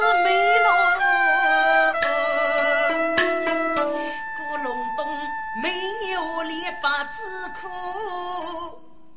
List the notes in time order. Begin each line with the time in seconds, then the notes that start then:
0.00 F5
0.98 G5
1.93 E5
3.87 A5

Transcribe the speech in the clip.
美喽。古龙洞没有篱笆之苦。